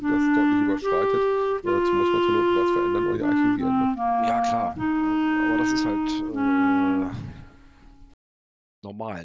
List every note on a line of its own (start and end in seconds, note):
0.00 0.79 D4
0.81 1.60 G4
1.63 3.18 F4
3.18 3.57 D4
3.57 3.94 C4
3.94 4.73 A#3
4.76 6.31 D#4
6.31 7.10 C#4